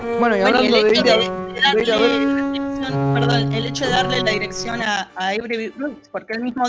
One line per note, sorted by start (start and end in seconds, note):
0.00 0.48 A#3
0.48 0.96 G#3
0.96 1.92 F#3
1.92 2.89 C#4
2.89 3.85 C#3
3.88 4.82 F#3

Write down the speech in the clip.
Bueno, y Bueno, y hablando el de ir a, de- de ir a ver. Dirección- perdón, el hecho de darle la dirección a, a Avery Brooks, porque él mismo